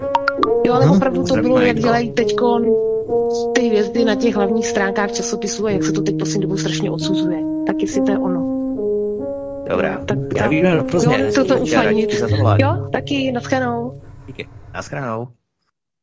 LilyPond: \new Staff \with { instrumentName = "tuba" } { \time 4/4 \tempo 4 = 137 cis'4 ais4 fis8 f8 dis4 | cis4 gis4 a4 ais4~ | ais4 c'4 ais2~ | ais4 dis2. |
dis'2 c'2 | gis4 cis'2 cis4 | cis'8 c'8 ais8 gis8 fis8 dis8 gis4 | gis,4 cis2. | }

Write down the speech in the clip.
Jo, ale hmm, opravdu to bylo, jak dělají teď ty hvězdy na těch hlavních stránkách časopisů a jak se to teď poslední dobou strašně odsuzuje. Tak jestli to je ono. Dobrá, no, tak zdravíme do Plzně. Jo, to to ufanit. Jo, taky, naschledanou. Díky, naschledanou.